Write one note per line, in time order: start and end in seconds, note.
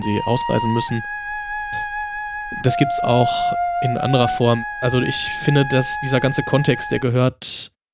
0.00 0.87 A#5
0.87 2.64 G#5
2.65 3.94 F5
3.94 4.38 F#5
4.40 7.03 G#5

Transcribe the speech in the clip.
sie ausreisen müssen. Das gibt's auch in anderer Form. Also ich finde, dass dieser ganze Kontext, der gehört